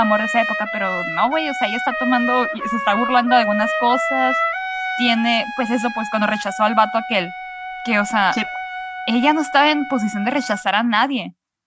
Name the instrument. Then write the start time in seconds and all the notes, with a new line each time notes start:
trumpet
0.00 D#5
0.65 E5
1.30 F#5
1.90 D#5
2.59 C#5
3.26 D#5
3.89 E5
4.53 F#5
5.15 G#5
6.45 F#5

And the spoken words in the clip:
amor de esa época, pero no, güey, o sea, ella está tomando, se está burlando de algunas cosas, tiene, pues eso, pues cuando rechazó al vato aquel, que, o sea, ella no estaba en posición de rechazar a nadie